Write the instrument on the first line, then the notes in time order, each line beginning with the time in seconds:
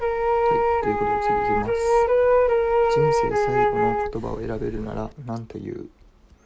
flute
0.00 A#4
0.81 G#4
1.66 A#4
2.07 B4
2.48 A#4
3.30 G#4